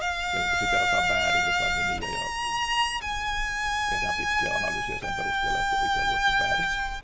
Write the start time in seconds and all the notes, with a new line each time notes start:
0.00 F5
2.00 A#5
3.01 G#5
5.01 G5